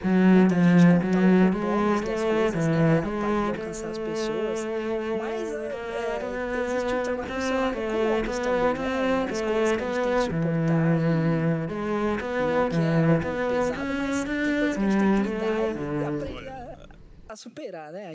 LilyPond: \new Staff \with { instrumentName = "cello" } { \time 4/4 \tempo 4 = 118 fis4 f4 fis4 gis4 | a4 e4 gis4 a4~ | a2.~ a16 ais8.~ | ais16 b2 c'4 a8.~ |
a16 b4 c'4 a4 b8.~ | b16 e2~ e8. gis4 | b4 e4 b4 cis'4 | d'4 g4 a4 d4 | }